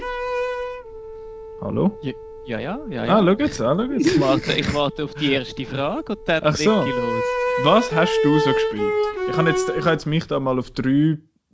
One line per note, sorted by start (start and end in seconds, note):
0.00 0.82 B4
0.82 6.65 A4
6.66 7.89 B4
7.89 8.72 A4
8.77 9.16 G#4
9.16 9.99 F#4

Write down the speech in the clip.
Hallo? Ja, ja, ja. ja, Ah, schau jetzt, ah, schau jetzt. Ich warte, ich warte auf die erste Frage und dann so. ich los. Was hast du so gespielt? Ich habe jetzt, ich habe jetzt mich da mal auf drei